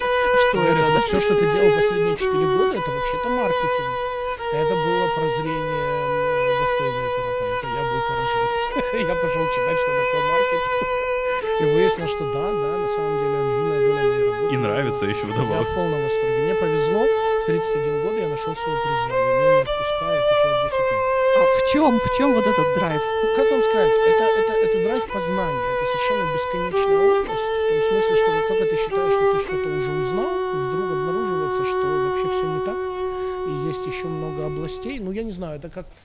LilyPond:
\new Staff \with { instrumentName = "violin" } { \time 4/4 \tempo 4 = 55 b'8 ais'8 gis'4 fis'8 b'4. | ais'4 b'2 ais'4 | b'2~ b'8 a'8 gis'4~ | gis'2 a'2~ |
a'4 ais'8 c''8 d''4 c''4 | b'4 a'2 b'4~ | b'8 g'8 a'4. g'8 fis'4~ | fis'1 | }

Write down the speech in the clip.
А что Говорят, это? вот да? все, что ты делал последние четыре года, это вообще-то маркетинг. Это было прозрение э, достойное пиропа. Это я был поражен. Я пошел читать, что такое маркетинг. И выяснил, что да, да, на самом деле львиная доля моей работы. И нравится еще Я вдобавок. в полном восторге. Мне повезло, в 31 год я нашел свое призвание. Меня не отпускает уже 10 лет. А в чем, в чем вот этот драйв? Ну, как вам сказать, это, это, это драйв познания, это совершенно бесконечная область, в том смысле, что как только ты считаешь, что ты что-то уже узнал, вдруг обнаруживается, что вообще все не так, и есть еще много областей. Ну, я не знаю, это как